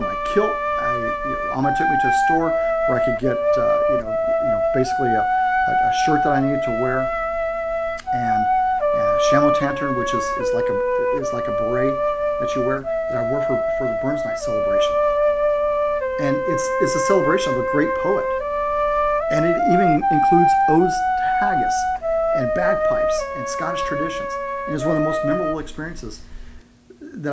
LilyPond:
\new Staff \with { instrumentName = "flute" } { \time 4/4 \tempo 4 = 75 d''2 g''4 e''4 | d''4 e''4 fis''2 | e''2 fis''4 d''4 | cis''4 b'4 d''2 |
e''2 d''2 | c''2. d''4 | e''8 f''8 g''4 fis''4. e''8 | dis''4 cis''2 dis''4 | }